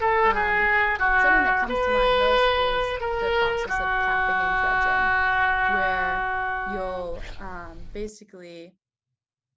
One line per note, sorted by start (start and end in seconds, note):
0.00 0.34 A4
0.34 0.99 G#4
0.99 1.66 F#4
1.68 3.00 B4
3.00 3.67 A#4
3.68 7.05 F#4